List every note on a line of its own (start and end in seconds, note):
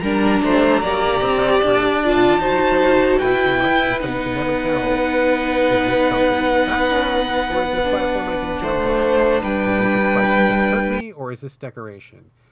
0.00 0.41 G3
0.00 0.83 D4
0.00 0.42 A#4
0.00 1.60 A#5
0.42 0.82 A3
0.42 0.81 C5
0.81 1.21 A#3
0.81 2.04 G4
0.81 2.40 D5
1.21 1.61 C4
1.60 2.38 D4
1.60 3.18 A5
2.04 2.40 F4
2.38 3.18 D#4
2.38 3.60 F#4
2.38 3.20 C5
3.18 4.01 E4
3.18 8.60 B4
3.18 3.98 G5
3.62 3.99 E4
3.99 8.61 B3
3.99 7.79 D#4
3.99 9.42 F#5
7.83 11.01 D4
8.62 9.42 A3
8.62 9.41 C5
9.41 11.01 G3
9.41 11.01 B4
9.41 11.01 G5